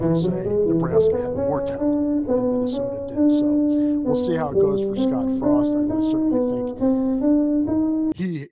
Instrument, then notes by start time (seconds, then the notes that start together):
tuba
0.00 E3
0.22 F#3
0.44 G#3
0.65 E3
0.91 A3
1.12 B3
1.35 C#4
1.78 D4
2.27 B3
2.72 C#4
3.15 D4
4.04 B3
4.53 G3
4.96 C4
5.42 D4
5.89 D#4
6.31 B3
6.80 C4
7.20 D4
7.67 D#4